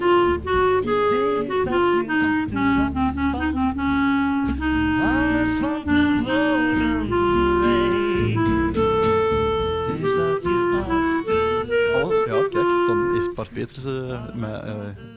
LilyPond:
\new Staff \with { instrumentName = "clarinet" } { \time 4/4 \tempo 4 = 144 f'4 fis'4 gis'4. fis'8 | f'4 dis'4 cis'4 c'8 cis'8 | dis'8 c'8 cis'2 dis'4~ | dis'2 d'4 dis'4~ |
dis'4 f'2. | e'4 a'2. | g'4 f'4 e'4 a'4 | ais'4 a'8 g'8 f'2 | }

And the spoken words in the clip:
Het is dat je achteraf pas alles van tevoren weet. Dat je achteraf... Wel, ja, kijk, dan heeft Bart Peters eh, mij eh,